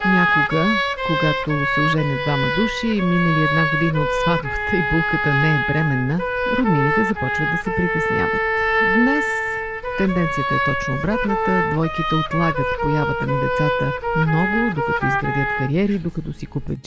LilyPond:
\new Staff \with { instrumentName = "oboe" } { \time 4/4 \tempo 4 = 122 gis'4 cis''4 c''4 cis''4 | b'2 cis''2 | b'4 gis'2.~ | gis'8 b'4 a'4 gis'4 a'8~ |
a'1 | b'8 cis''2 b'8 a'4 | dis''4 cis''8 b'8 ais'4 b'4~ | b'8 ais'8 gis'4 ais'8 g'8 gis'4 | }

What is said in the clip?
Някога, когато се оженят двама души, минали една година от сватбата и булката не е бременна, роднините започват да се притесняват. Днес Тенденцията е точно обратната. Двойките отлагат появата на децата много, докато изградят кариери, докато си купят